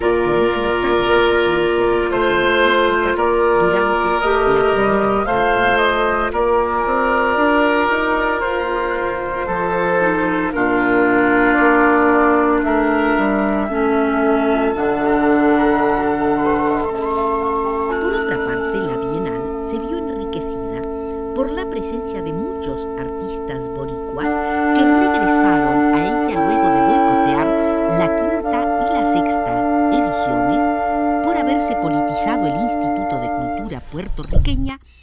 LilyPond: <<
  \new Staff \with { instrumentName = "flute" } { \time 4/4 \tempo 4 = 57 d''2 c''4 d''4 | dis''4 f''8 dis''8 d''2 | c''2 ais'4 d''4 | e''2 fis''2 |
e''1~ | e''2. fis''4~ | fis''4 g''4 e''4 f''4~ | f''1 | }
  \new Staff \with { instrumentName = "oboe" } { \time 4/4 ais'2 c''4 ais'4~ | ais'4 c''4 ais'2~ | ais'4 a'4 f'2 | ais'4 a'2.~ |
a'1~ | a'1~ | a'1~ | a'1 | }
  \new Staff \with { instrumentName = "clarinet" } { \time 4/4 f'1 | g'4 f'2.~ | f'4. dis'8 d'2~ | d'4 cis'4 d'2 |
cis'1~ | cis'2. d'4~ | d'4 e'2 d'4~ | d'1 | }
  \new Staff \with { instrumentName = "bassoon" } { \time 4/4 ais,4 ais4 a4 ais4 | a8 g8 a4 ais8 c'8 d'8 dis'8 | f'4 f4 ais,4 ais4 | a8 g8 a4 d2 |
a1~ | a2. d'4~ | d'4 cis'2 d'4~ | d'1 | }
>>